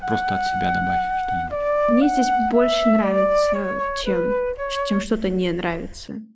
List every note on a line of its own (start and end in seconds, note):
0.00 1.50 F#5
1.50 2.01 D5
2.01 2.51 F#5
2.52 3.02 E5
3.02 3.53 D5
3.53 4.04 C#5
4.04 4.55 B4
4.57 5.08 C#5